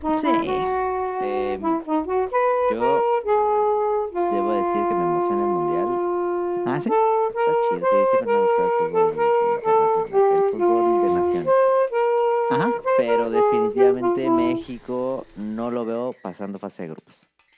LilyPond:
\new Staff \with { instrumentName = "saxophone" } { \time 4/4 \tempo 4 = 131 dis'8 e'8 fis'2~ fis'8 e'8 | dis'8 fis'8 b'4 ais'4 gis'4~ | gis'4 f'2.~ | f'2. a'4 |
ais'4 c''4 ais'4. a'8 | ais'4 a'4 g'4 f'4~ | f'4 c''4 ais'2 | c''8 ais'8 gis'4 g'8 f'8 e'4 | }